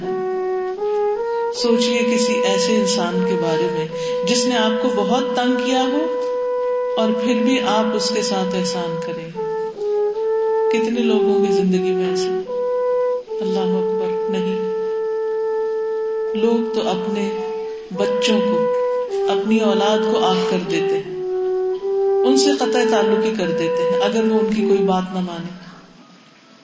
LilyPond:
\new Staff \with { instrumentName = "horn" } { \time 4/4 \tempo 4 = 77 fis'4 gis'8 ais'8 b'2 | ais'4 b'2.~ | b'1 | a'8 gis'8 a'4 g'4 fis'4 |
b'4 a'2.~ | a'2. b'4~ | b'8 g'8 a'4. g'8 fis'4 | g'4 a'4 b'4 a'8 g'8 | }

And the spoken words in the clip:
ہو۔ سوچئے کسی ایسے انسان کے بارے میں جس نے آپ کو بہت تنگ کیا ہو اور پھر بھی آپ اس کے ساتھ احسان کریں۔ کتنے لوگوں کی زندگی میں ایسے؟ اللہ اکبر، نہیں۔ لوگ تو اپنے بچوں کو، اپنی اولاد کو آگ کر دیتے ہیں۔ ان سے قطع تعلق ہی کر دیتے ہیں، اگر وہ ان کی کوئی بات نہ مانے۔